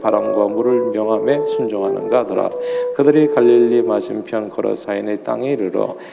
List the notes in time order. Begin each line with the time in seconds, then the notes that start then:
0.00 C#5
0.48 B4
1.00 A4
1.74 G4
1.98 A4
2.23 F#4
2.49 B4
2.98 A4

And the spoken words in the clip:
바람과 물을 명함에 순종하는가 하더라. 그들이 갈릴리 맞은편 거라사인의 땅에 이르러